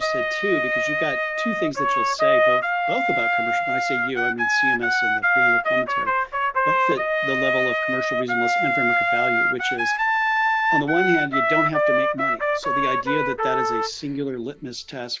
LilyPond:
\new Staff \with { instrumentName = "trumpet" } { \time 4/4 \tempo 4 = 138 dis''1 | cis''4 dis''4 f''2~ | f''4. fis''8 gis''4 fis''4 | f''4 dis''8 cis''8 c''8 cis''8 c''4 |
dis''2. f''4~ | f''2 fis''8 gis''8 a''4~ | a''4 fis''4 e''4 d''4 | e''8 d''8 cis''4 b'8. a'4~ a'16 | }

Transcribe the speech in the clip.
said too, because you've got two things that you'll say, both both about commercial. When I say you, I mean CMS and the preamble commentary, both at the level of commercial reasonableness and fair market value, which is on the one hand, you don't have to make money. So the idea that that is a singular litmus test